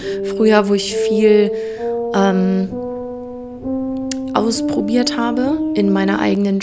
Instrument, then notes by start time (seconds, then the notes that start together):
tuba
0.00 G3
0.89 A3
1.77 A#3
2.70 B3
3.63 C4
4.54 D4
5.45 D#4